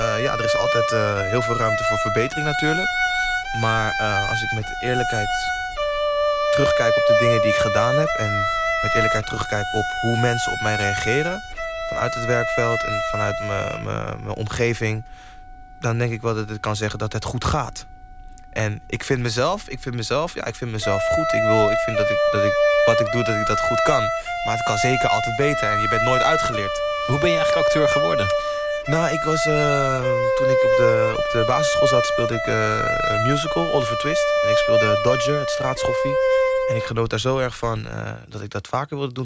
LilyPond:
\new Staff \with { instrumentName = "violin" } { \time 4/4 \tempo 4 = 52 d''4 e''4 fis''4 g''4 | fis''4 d''2 e''4 | fis''2 e''2 | fis''1~ |
fis''2 e''4 d''4 | e''4 f''4 e''4 d''4~ | d''4 e''4 c''4 d''4 | e''4 d''2 c''4 | }